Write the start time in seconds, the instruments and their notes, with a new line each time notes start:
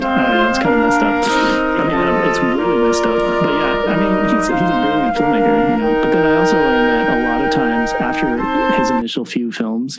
0.00 bassoon G#3, clarinet C4, oboe C5, flute F5
0.30 clarinet F4
0.49 clarinet C4
0.63 bassoon A#3, clarinet D4, oboe A#4
1.24 bassoon C4, clarinet D#4, flute D#5
1.90 bassoon F3, clarinet F4, oboe A4
2.57 bassoon A#3, oboe A#4, flute D5
3.22 bassoon G#3
3.83 bassoon G3, clarinet D#4, flute D#5
4.47 bassoon G#3, oboe C5, flute F5
5.14 bassoon A#3, clarinet D4, oboe A#4
5.80 bassoon D#3, clarinet D#4, flute G5
7.70 bassoon D#4
8.37 bassoon C4, oboe C5, flute A5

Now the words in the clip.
I don't know. It's kind of messed up. I mean, not. It's really messed up. But yeah, I mean, he's he's a brilliant filmmaker, you know. But then I also learned that a lot of times after his initial few films,